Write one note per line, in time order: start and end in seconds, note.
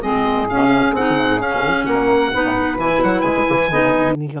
0.00 0.48 G#3
0.00 0.47 C4
0.00 1.83 G#4
0.00 0.47 D#5
0.49 0.96 C#4
0.49 0.92 C#4
0.49 0.95 F5
0.92 1.38 C4
0.92 1.42 D#4
0.92 1.41 F#5
1.39 1.85 C#4
1.39 2.32 C#4
1.39 1.85 F5
1.85 2.33 A#3
1.85 2.30 A#4
1.85 2.77 F#5
2.32 2.77 B3
2.32 2.78 D#4
2.32 3.70 B4
2.77 3.00 E3
2.77 3.70 E4
2.77 3.02 G#5
3.03 3.23 F#3
3.03 3.20 F#5
3.20 3.45 G#3
3.20 4.12 G#5
3.48 3.70 E3
3.70 4.15 B3
3.70 4.15 D#4
3.70 4.15 D#5